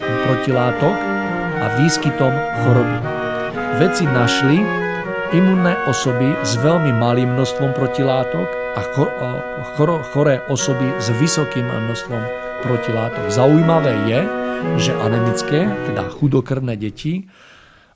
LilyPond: <<
  \new Staff \with { instrumentName = "clarinet" } { \time 4/4 \tempo 4 = 119 dis''4 f''2 fis''4 | f''2 dis''4 f''4 | fis''4 gis''4 cis''4 fis''4 | dis''4 e''4 dis''2~ |
dis''1~ | dis''4 cis''2. | dis''2 e''2 | dis''4 cis''2 b'4 | }
  \new Staff \with { instrumentName = "trumpet" } { \time 4/4 g'4 ais'2.~ | ais'4. gis'8 fis'4 gis'4 | ais'4 cis''8 b'8 ais'8 b'8 cis''4 | b'4 ais'4 b'2~ |
b'1~ | b'4 ais'2. | b'2. ais'4 | fis'4 gis'4 fis'2 | }
  \new Staff \with { instrumentName = "viola" } { \time 4/4 dis'4 d'2 dis'4~ | dis'4 d'4 ais4 b4 | cis'4 gis'4 fis'2~ | fis'1~ |
fis'1~ | fis'1~ | fis'2 gis'4 cis'4 | b4. ais16 gis16 ais4 dis'4 | }
  \new Staff \with { instrumentName = "double bass" } { \time 4/4 c'4 ais8 gis8 g8 f8 dis4 | ais4 ais,4 dis4 gis4 | fis4 f4 fis8 gis8 ais4 | b8 cis'8 fis4 b2~ |
b1~ | b4 fis2. | b4 ais4 gis4 fis4 | b4 e4 fis4 b,4 | }
>>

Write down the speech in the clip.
protilátok a výskytom choroby. Vedci našli imunné osoby s veľmi malým množstvom protilátok a choré osoby s vysokým množstvom protilátok. Zaujímavé je, že anemické, teda chudokrvné deti,